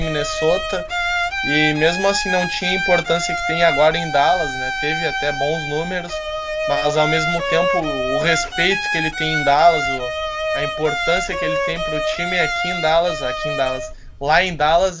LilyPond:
\new Staff \with { instrumentName = "violin" } { \time 4/4 \tempo 4 = 138 dis''2 f''4 g''4 | gis''2 g''4 f''4~ | f''4 g''2.~ | g''2 dis''2 |
f''4 cis''4 dis''4 f''8 fis''8 | gis''4 fis''4 f''4 dis''4~ | dis''4 f''4 cis''4 dis''4 | f''2 dis''2 | }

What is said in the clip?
Minnesota e mesmo assim não tinha a importância que tem agora em Dallas, né? Teve até bons números, mas ao mesmo tempo o respeito que ele tem em Dallas, o, a importância que ele tem para o time aqui em Dallas, aqui em Dallas, lá em Dallas